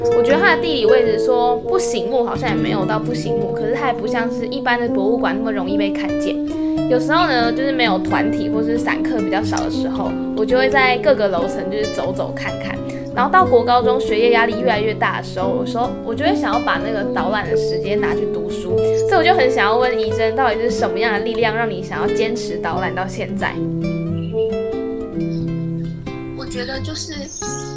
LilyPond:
\new Staff \with { instrumentName = "tuba" } { \time 4/4 \tempo 4 = 74 ais4 a4 ais4 dis4 | ais4 b4 c'4 d'4 | dis'2 d'4 dis'4 | c'4 gis4 cis'2~ |
cis'8 b8 a8 gis8 fis4 b8 cis'8 | d'8 cis'8 b8 a8 gis4 a4~ | a2. gis4 | fis4 e4 a4 e4 | }